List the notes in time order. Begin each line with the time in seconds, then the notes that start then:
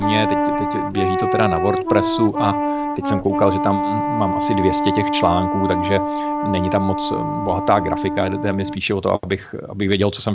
0.00 D4
0.93 F#4
1.83 E4
2.31 D4
2.98 C#4
3.25 D4